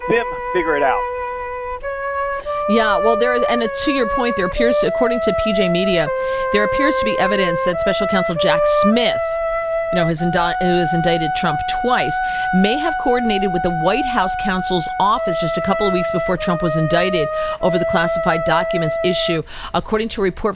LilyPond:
\new Staff \with { instrumentName = "flute" } { \time 4/4 \tempo 4 = 99 b'2. cis''4 | d''2 cis''4. d''8 | e''2 c''2~ | c''8. e''4 d''4 e''4~ e''16~ |
e''8. fis''2.~ fis''16~ | fis''1~ | fis''4 e''2 dis''4~ | dis''4 e''2. | }